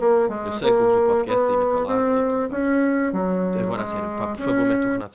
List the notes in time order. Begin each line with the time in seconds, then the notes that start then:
0.00 A#3
0.28 G#3
0.62 A#3
1.27 B3
1.86 C4
2.51 C#4
3.12 F#3
3.74 G#3
4.37 C#4